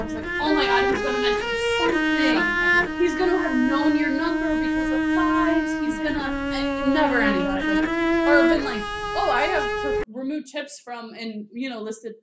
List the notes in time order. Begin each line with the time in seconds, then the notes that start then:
0.00 D#4
0.24 F4
0.46 G4
0.96 G#4
1.40 A#4
1.92 D#4
2.36 F4
2.84 D#4
6.19 C#4
7.60 D#4
7.86 E4
8.59 G#4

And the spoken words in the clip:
was like, oh my god, he's going to mention something. Something. He's going to have known your number because of fives. He's Yeah. going to, eh, never anything. Exactly. Or have been like, oh, I have per- removed chips from, and, you know, listed